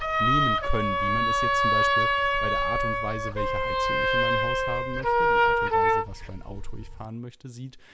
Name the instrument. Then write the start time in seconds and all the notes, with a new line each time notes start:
oboe
0.00 D#5
0.61 C#5
3.35 C5
5.03 A#4
5.70 A4